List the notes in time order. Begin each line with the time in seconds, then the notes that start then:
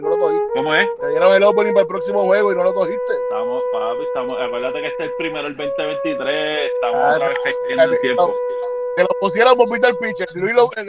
0.02 G#4
0.48 A#4
0.98 B4
1.42 A#4
1.92 B4
5.58 C#5
6.53 B4